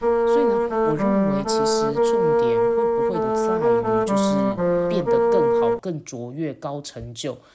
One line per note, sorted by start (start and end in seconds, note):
0.01 0.69 A#3
0.69 0.93 A3
0.98 1.44 G3
1.44 1.92 A3
1.94 3.12 A#3
3.12 3.60 A3
3.60 3.82 A#3
3.82 4.06 A3
4.06 4.54 G3
4.56 5.04 F3
5.04 5.76 A#3